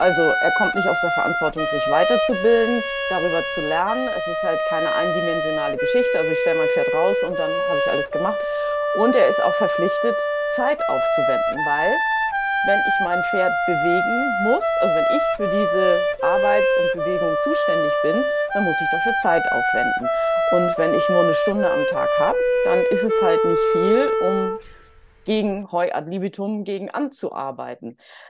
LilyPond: \new Staff \with { instrumentName = "clarinet" } { \time 4/4 \tempo 4 = 78 fis''4 f''4 dis''4 cis''4~ | cis''4 dis''2~ dis''8 b'8~ | b'4. cis''4 d''4.~ | d''2 e''4 a''4 |
g''4 f''2 e''4 | d''4 c''4 d''2 | g''4 fis''4 e''4 d''4 | c''8 d''8 b'4 a'2 | }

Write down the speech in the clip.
Also er kommt nicht aus der Verantwortung, sich weiterzubilden, darüber zu lernen. Es ist halt keine eindimensionale Geschichte. Also ich stelle mein Pferd raus und dann habe ich alles gemacht. Und er ist auch verpflichtet, Zeit aufzuwenden, weil wenn ich mein Pferd bewegen muss, also wenn ich für diese Arbeit und Bewegung zuständig bin, dann muss ich dafür Zeit aufwenden. Und wenn ich nur eine Stunde am Tag habe, dann ist es halt nicht viel, um gegen Heu ad libitum gegen anzuarbeiten.